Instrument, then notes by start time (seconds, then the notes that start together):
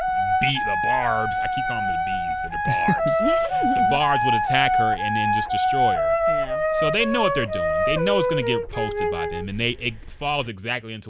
flute
0.00 F#5
0.54 G#5
1.00 F#5
2.50 G#5
2.98 E5
3.48 F#5
3.99 G#5
4.45 F#5
4.97 G#5
5.47 F#5
5.96 E5
6.46 D#5
6.97 C#5
7.47 D#5
7.96 B4
8.41 A#4
8.72 G#4